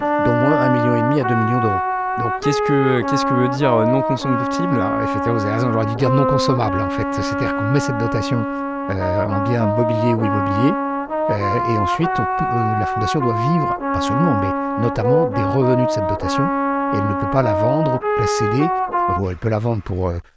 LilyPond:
\new Staff \with { instrumentName = "trombone" } { \time 4/4 \tempo 4 = 100 d'2 fis'2 | gis'4 cis'4 dis'4 cis'4~ | cis'2 c'4 cis'4~ | cis'2. dis'8 cis'8 |
dis'4 cis'4. dis'8 f'4 | fis'2 f'4 cis'4~ | cis'4 b8 cis'8 dis'4 cis'4~ | cis'4 dis'4 gis'4 fis'8 f'8 | }